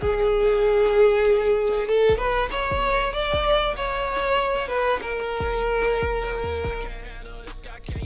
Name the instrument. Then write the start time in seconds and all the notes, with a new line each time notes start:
violin
0.00 G#4
1.87 A4
2.17 B4
2.50 C#5
3.12 D5
3.76 C#5
4.68 B4
5.01 A#4